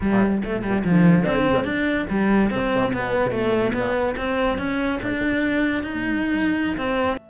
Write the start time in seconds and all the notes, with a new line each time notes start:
0.00 G3
0.44 A3
0.62 G3
0.84 F3
1.25 C4
1.64 D4
2.09 G3
2.50 C4
2.93 B3
3.30 A3
3.73 B3
4.17 C4
4.57 C#4
5.02 D4
5.83 D#4
6.77 C4